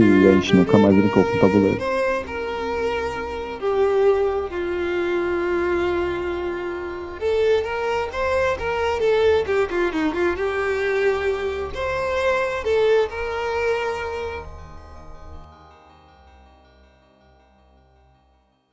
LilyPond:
\new Staff \with { instrumentName = "violin" } { \time 4/4 \tempo 4 = 133 f'4 g'8 a'8 ais'2 | c''4 ais'2. | g'2 f'2~ | f'1 |
a'4 ais'4 c''4 ais'4 | a'4 g'8 f'8 dis'8 f'8 g'4~ | g'2 c''2 | a'4 ais'2. | }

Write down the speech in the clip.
e a gente nunca mais brincou com o tabuleiro.